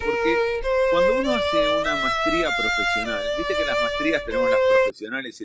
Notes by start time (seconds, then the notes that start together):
0.00 A#4
0.62 C5
1.24 D5
1.84 E5
2.45 F5
3.04 D5
4.31 C5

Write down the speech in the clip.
Porque cuando uno hace una maestría profesional, viste que en las maestrías tenemos las profesionales y